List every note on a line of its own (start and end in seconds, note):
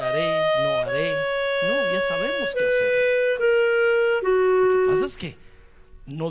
0.00 0.85 D#5
0.86 2.54 C#5
2.54 3.38 B4
3.39 4.22 A#4
4.22 5.07 F#4